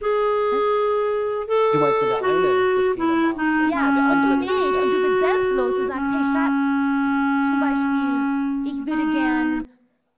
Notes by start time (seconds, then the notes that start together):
0.01 G#4
1.47 A4
2.21 F#4
2.96 E4
3.34 D#4
3.72 C#4
4.44 F#4
5.92 C#4
8.87 D#4